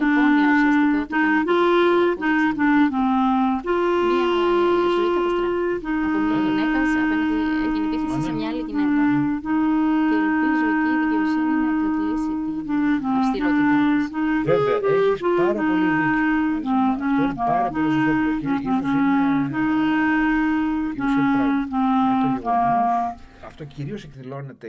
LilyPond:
\new Staff \with { instrumentName = "clarinet" } { \time 4/4 \tempo 4 = 83 d'4. dis'8 f'4 dis'8 d'8 | c'4 f'2. | dis'1 | d'4 dis'2.~ |
dis'4. d'8 c'8 d'4 dis'8 | gis'8 g'8 f'8 dis'4. c'8 cis'8 | ais8 dis'4 cis'16 c'16 cis'4 dis'4~ | dis'4 cis'4 c'4 ais4 | }